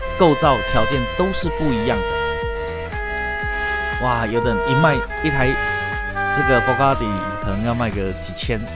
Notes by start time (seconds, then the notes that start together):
0.00 C5
1.44 A#4
2.90 G#4
4.33 A#4
5.09 G#4
6.13 G4
6.88 D#4